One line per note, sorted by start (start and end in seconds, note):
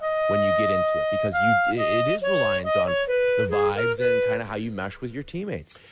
0.00 1.31 D#5
1.31 1.75 F5
1.76 2.20 D#5
2.21 2.63 C#5
2.63 2.85 D#5
2.85 3.07 C#5
3.07 3.49 B4
3.49 3.71 G#4
3.75 3.97 A#4
3.97 4.41 B4